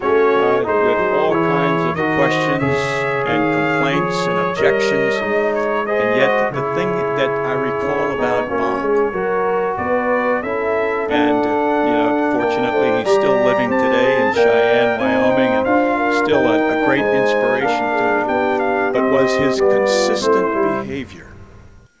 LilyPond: <<
  \new Staff \with { instrumentName = "trumpet" } { \time 4/4 \tempo 4 = 92 cis''4 c''4 cis''4 dis''4 | e''4 f''4 cis''4 dis''4~ | dis''8 cis''8 dis''4 cis''2~ | cis''2. d''4 |
e''4 fis''2 g''4 | ais''4 a''4 g''4 gis''8 g''8 | f''4 g''4 gis''4 f''4 | g''8 f''8 dis''4 d''4 c''4 | }
  \new Staff \with { instrumentName = "horn" } { \time 4/4 fis'4 gis'2 ais'8 c''8 | cis''1~ | cis''4 c''4 gis'2~ | gis'4 fis'8 gis'8 ais'4 b'4 |
a'2. ais'8 c''8 | d''4 c''4 d''4 c''4~ | c''8 ais'4. c''4 ais'8 gis'8 | g'2~ g'8 f'8 e'4 | }
  \new Staff \with { instrumentName = "trombone" } { \time 4/4 cis'4 dis'4 e'4 fis'4 | gis'2. ais'4 | dis'4 gis'8 fis'8 e'2~ | e'8 dis'8 cis'4 fis'2 |
e'4 d'2. | g'4. gis'8 ais'4 dis'4 | f'4 dis'8. d'16 dis'4 d'4~ | d'4 c'4 b4 c'8 e'8 | }
  \new Staff \with { instrumentName = "tuba" } { \time 4/4 a4 gis8 fis8 e4 dis4 | cis4 dis4 f4 g4 | gis2 cis2 | cis'8 b8 ais8 gis8 fis4 b4 |
cis'4 d'2 ais8 a8 | g4 c'4 ais4 c'4 | d'4 dis'4 gis4 ais4 | b4 c'4 g4 a8 g8 | }
>>